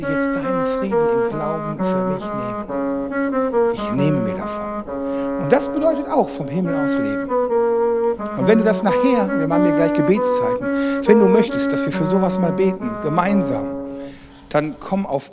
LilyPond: \new Staff \with { instrumentName = "bassoon" } { \time 4/4 \tempo 4 = 136 cis'4 c'4 ais4 gis4 | fis4 gis4 cis4 cis'8 c'8 | ais8 gis8 fis4 gis4 cis4~ | cis2. cis'4~ |
cis'8 b8 ais4. gis8 fis4 | b4 cis'8 d'4. b4 | cis'4 ais4 cis'4 fis4~ | fis4 gis4 cis2 | }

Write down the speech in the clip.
jetzt deinen Frieden im Glauben für mich nehmen. Ich nehme mir davon. Und das bedeutet auch vom Himmel aus leben. Und wenn du das nachher, wir machen hier gleich Gebetszeiten, wenn du möchtest, dass wir für sowas mal beten, gemeinsam, dann komm auf